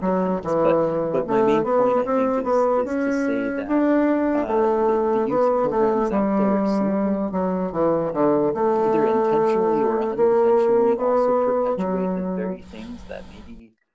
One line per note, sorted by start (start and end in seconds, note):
0.00 0.41 F#3
0.43 1.24 E3
1.27 1.63 A3
1.63 2.04 B3
2.05 2.43 C4
2.43 2.84 B3
2.84 3.65 C#4
3.67 4.47 D4
4.47 5.28 A3
5.28 5.69 B3
5.70 6.10 A3
6.10 7.31 G3
7.31 7.72 F#3
7.72 8.12 E3
8.13 8.53 D3
8.54 10.16 A3
10.16 10.96 A#3
10.96 11.76 B3
11.76 12.57 F#3